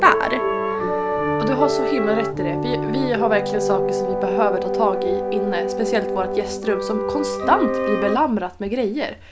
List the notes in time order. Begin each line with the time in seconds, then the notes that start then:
0.00 A3 E4 A4 C#5
0.38 G3
0.79 F#3 D4 D5
1.17 D3
1.54 A3 G4 E5
1.94 C#4
2.33 D3 D4 F#4 D5
3.10 G3 B3 G4
6.62 G4 B4
7.38 C4 C5 D#5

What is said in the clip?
där. Och du har så himla rätt i det. Vi, vi har verkligen saker som vi behöver ta tag i inne. Speciellt vårt gästrum som konstant blir belamrat med grejer.